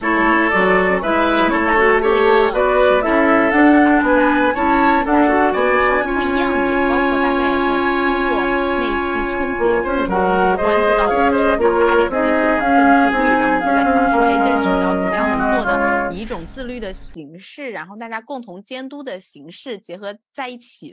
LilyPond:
<<
  \new Staff \with { instrumentName = "flute" } { \time 4/4 \tempo 4 = 119 cis''4 d''4 e''4 cis''4 | a'4 d''4 e''4 fis''4 | gis''4 a''4 fis''4 gis''4~ | gis''1~ |
gis''1 | fis''4 dis''4 f''8 dis''8 cis''4 | dis''4 f''4 gis''4 f''4~ | f''4 dis''2 cis''4 | }
  \new Staff \with { instrumentName = "oboe" } { \time 4/4 a'2 b'4 a'4 | cis''4 b'4 a'2 | b'4 cis''4 a'4 d''4 | cis''1~ |
cis''2.~ cis''8 c''8 | ais'4 c''4 cis''8 c''8 ais'4 | gis'1 | ais'2 gis'8 fis'8 f'4 | }
  \new Staff \with { instrumentName = "clarinet" } { \time 4/4 e'4 fis'4 e'4. fis'8 | g'4 fis'4 e'4 d'4~ | d'4 e'4 d'8 fis'4. | f'1~ |
f'1 | fis'4 gis'2 f'4 | dis'4 cis'4 dis'4 cis'4~ | cis'2 c'4 gis4 | }
  \new Staff \with { instrumentName = "bassoon" } { \time 4/4 a4 fis4 gis4 a4~ | a4 b4 cis'4 d'4 | b4 cis'4 d'4 b4 | cis'1~ |
cis'2. ais8 cis'8 | fis4 gis4 cis'4 ais4 | c'4 cis'4 c'4 cis'8 c'8 | ais8 gis8 fis4 gis4 cis4 | }
>>